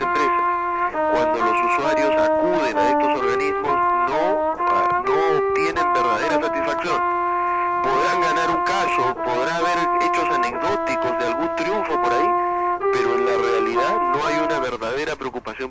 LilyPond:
\new Staff \with { instrumentName = "trombone" } { \time 4/4 \tempo 4 = 131 f'2 dis'4 f'4 | dis'2 d'4 g'4 | f'4 dis'4 f'4 g'4~ | g'8 f'4 e'16 d'16 e'4 f'4~ |
f'1 | e'4 f'2 e'4~ | e'2 f'2 | g'2 f'4 e'4 | }